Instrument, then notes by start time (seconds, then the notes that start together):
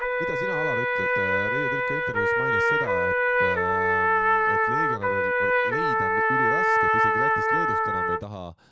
trumpet
0.00 B4
2.14 A#4
2.86 B4
3.56 A4
5.02 B4
5.71 A4